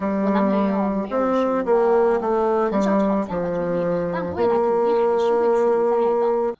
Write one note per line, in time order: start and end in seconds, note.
0.00 1.07 G3
1.10 1.64 C4
1.65 2.20 A#3
2.20 2.70 A3
2.70 3.25 G3
3.29 4.35 F3
4.35 6.54 A#3